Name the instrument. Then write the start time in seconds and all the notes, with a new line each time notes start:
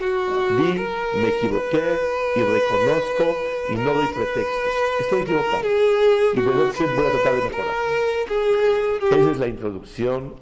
violin
0.00 F#4
0.76 A#4
1.51 B4
3.75 A#4
4.12 B4
5.25 A#4
5.63 G#4
6.36 F#4
6.74 B4
7.52 A#4
8.28 G#4
9.00 G4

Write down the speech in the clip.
Di, me equivoqué, y reconozco y no doy pretextos. Estoy equivocado. Y verdad voy a tratar de mejorar. Esa es la introducción